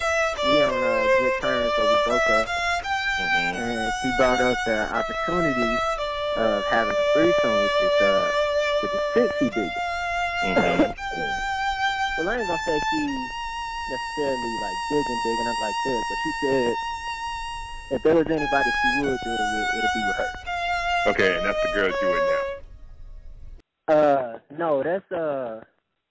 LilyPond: \new Staff \with { instrumentName = "violin" } { \time 4/4 \tempo 4 = 85 e''8 d''8 c''4 d''4 e''8 f''8 | g''4 fis''2 e''4~ | e''8 d''2.~ d''8~ | d''4. f''2 g''8~ |
g''4. a''4 ais''4.~ | ais''1~ | ais''2 gis''4 fis''4~ | fis''4 f''4 dis''4 cis''4 | }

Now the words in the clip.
We on uh, good terms, but we broke up. Mm-hmm. and she brought up the opportunity of having a threesome with this uh with this chick she digging. Mm-hmm. well, I ain't gonna say she necessarily like digging digging up like that, but she said if there was anybody she would do it with, it'd be with her. Okay, and that's the girl you with now. Uh, no, that's uh,